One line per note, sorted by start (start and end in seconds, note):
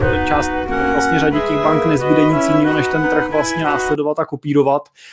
0.00 0.66 B3
0.00 0.66 D#4
0.00 1.30 F#4
0.00 0.68 B4
0.66 1.31 A#3
0.66 1.32 C#4
0.66 1.32 F#5
1.30 1.64 G#3
1.30 1.98 G#4
1.30 3.94 B4
1.30 1.98 E5
1.64 1.97 A#3
1.97 2.30 B3
1.97 2.30 F#4
1.97 2.32 D#5
2.31 2.64 C#4
2.31 2.62 E4
2.31 2.63 E5
2.62 2.97 D#4
2.62 2.95 F#4
2.62 3.29 F#5
2.97 3.30 B3
2.97 3.30 D#4
3.30 3.62 E4
3.30 3.63 G#5
3.62 3.95 D#4
3.62 3.95 F#4
3.62 3.95 F#5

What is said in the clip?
část vlastně řadě těch bank nezbyde nic jiného, než ten trh vlastně následovat a kopírovat